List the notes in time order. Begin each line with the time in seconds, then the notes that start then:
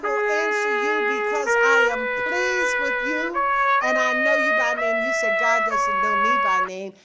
0.03 G#4
1.45 A#4
1.88 B4
3.34 C#5
3.81 D#5
4.77 E5
5.70 C#5